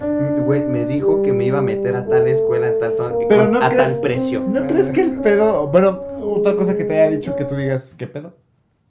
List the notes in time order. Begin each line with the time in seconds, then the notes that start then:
0.00 D4
1.00 G3
2.05 A3
3.09 A#3
4.13 C4
5.16 C#4
6.20 G#3
7.25 C#4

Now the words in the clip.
Güey, me dijo que me iba a meter a tal escuela en tal ton- Pero con- no a crees- tal precio. ¿No crees que el pedo. Bueno, otra cosa que te haya dicho que tú digas, ¿qué pedo?